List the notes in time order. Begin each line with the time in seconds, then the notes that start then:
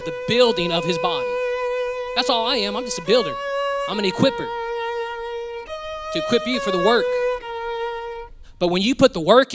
0.00 B4
3.05 C#5
3.92 A#4
5.66 D#5
6.53 C#5
6.96 B4
7.40 A#4